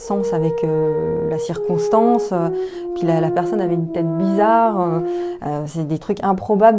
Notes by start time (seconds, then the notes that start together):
0.00 A#4
1.52 G#4
2.31 F#4
2.70 F4
3.85 E4
4.63 F4